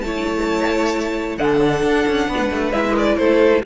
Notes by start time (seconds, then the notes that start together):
0.00 A3 E4 C#5 A5
1.37 D3 D4 A4 F#5
1.82 D4
2.07 C#4
2.27 B3 B4
2.50 A3
2.72 G#3 E4 E5
2.98 D5
3.17 A3 A4 C5